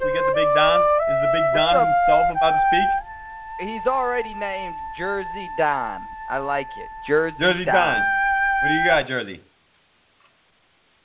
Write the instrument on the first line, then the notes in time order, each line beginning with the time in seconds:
flute
0.00 C5
0.33 D5
0.98 E5
1.65 F5
2.34 G5
2.99 A5
7.66 G5